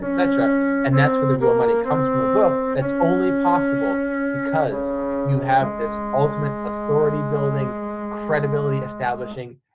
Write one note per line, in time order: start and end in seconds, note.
0.00 0.91 C#4
0.91 1.38 C4
1.40 1.84 A#3
1.84 2.77 C4
2.79 4.67 C#4
4.70 5.60 C#3
5.60 9.35 G#3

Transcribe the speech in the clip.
etc. And that's where the real money comes from a book that's only possible because you have this ultimate authority building, credibility establishing,